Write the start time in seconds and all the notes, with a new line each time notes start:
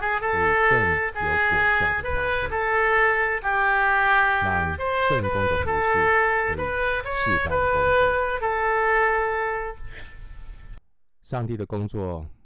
0.00 G#4
0.20 A4
1.14 G#4
2.03 B4
2.50 A4
3.42 G4
4.78 C5
5.22 B4
5.65 A4
6.57 B4
7.04 C#5
7.49 B4
8.40 A4